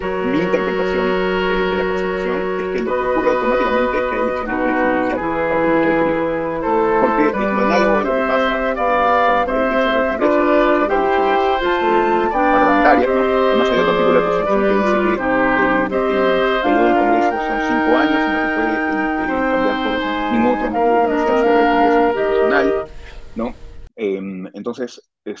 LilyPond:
<<
  \new Staff \with { instrumentName = "flute" } { \time 4/4 \tempo 4 = 84 cis''1 | dis''2~ dis''16 b'4.~ b'16~ | b'4~ b'16 c''4 d''4 e''8.~ | e''16 f''4 e''4 d''4 g''8.~ |
g''16 a''4 g''8 f''8 dis''4 d''8.~ | d''4~ d''16 c''4 dis''4 f''8.~ | f''16 g''2.~ g''8. | gis''4 f''8 dis''8 f''4 dis''4 | }
  \new Staff \with { instrumentName = "oboe" } { \time 4/4 ais'1 | b'2~ b'16 fis'4 gis'8.~ | gis'4~ gis'16 a'4 b'4 c''8.~ | c''16 d''4 c''4 b'4 c''8.~ |
c''4~ c''16 d''4 c''4.~ c''16~ | c''16 b'4 g'4 c''4. ais'16~ | ais'2. c''4~ | c''4 ais'2. | }
  \new Staff \with { instrumentName = "clarinet" } { \time 4/4 fis'1~ | fis'2~ fis'16 dis'4 e'8.~ | e'2~ e'16 g'4.~ g'16~ | g'2~ g'16 f'4 g'8.~ |
g'16 f'4 d'4 g'4 gis'8.~ | gis'16 g'8 f'8 dis'4 g'4 f'8.~ | f'16 dis'2.~ dis'8.~ | dis'4. d'16 c'16 d'4 g'4 | }
  \new Staff \with { instrumentName = "bassoon" } { \time 4/4 fis1 | b2~ b16 b,4 e8.~ | e4~ e16 a4 g4 c'8.~ | c'16 b4 c'4 d'4 e'8.~ |
e'16 f'16 a8. b4 c'4 f8.~ | f16 g4 c4 c'4 d'8.~ | d'16 dis'2~ dis'8. c'4 | gis4 ais2 dis4 | }
>>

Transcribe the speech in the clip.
Mi interpretación eh, de la Constitución es que lo que ocurre automáticamente es que hay elecciones presidenciales para completar el periodo. Porque es lo análogo a lo que pasa eh, cuando hay el cierre del Congreso, que son solo elecciones este, parlamentarias, ¿no? Además hay otro artículo de la Constitución que dice que el, el periodo del Congreso son cinco años y no se puede eh, cambiar por ningún otro motivo que no sea el cierre del Congreso Constitucional, ¿no? Em, entonces,